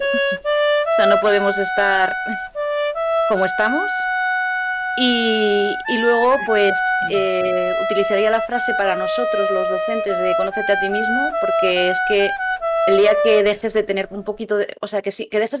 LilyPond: \new Staff \with { instrumentName = "clarinet" } { \time 4/4 \tempo 4 = 143 cis''4 d''4 e''4 fis''4~ | fis''2 d''4 e''4 | fis''1~ | fis''2 a''4 gis''8 fis''8~ |
fis''4 e''2.~ | e''16 fis''8. dis''2. | e''4 g''4 fis''4 e''4 | fis''4 g''8 fis''8 e''4 d''4 | }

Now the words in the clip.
o sea, no podemos estar como estamos. Y, y luego, pues, eh, utilizaría la frase para nosotros, los docentes, de conócete a ti mismo, porque es que el día que dejes de tener un poquito de, o sea, que, sí, que dejes